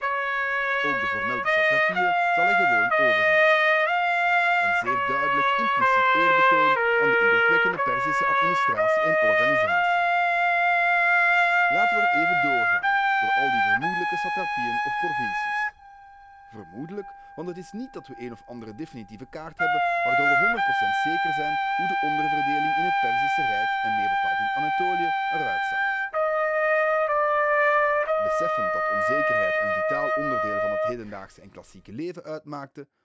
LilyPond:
\new Staff \with { instrumentName = "trumpet" } { \time 4/4 \tempo 4 = 62 cis''4. dis''8 f''4 dis''4 | f''4 cis''4 c''4 ais'4 | cis''4 dis''4 f''2~ | f''4~ f''16 g''4 gis''4.~ gis''16~ |
gis''16 g''2.~ g''8.~ | g''16 f''4 g''2~ g''8.~ | g''2. dis''4 | d''4 dis''2. | }